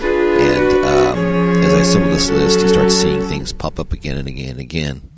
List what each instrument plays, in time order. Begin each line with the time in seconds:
0.00 cello D4, viola F4, violin G#4 B4
0.56 violin F#4, viola F#4
1.13 cello F3, viola C#4, violin G#4 C#5
2.25 cello F#3, violin F#4 A4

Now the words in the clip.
And um, as I assembled this list, you start seeing things pop up again and again and again.